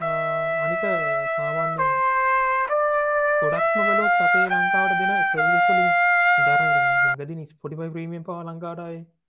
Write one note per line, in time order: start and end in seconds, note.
0.00 1.77 E5
1.77 2.67 C5
2.68 3.57 D5
3.57 4.02 E5
4.02 4.47 F5
4.49 5.36 G5
5.36 7.14 F5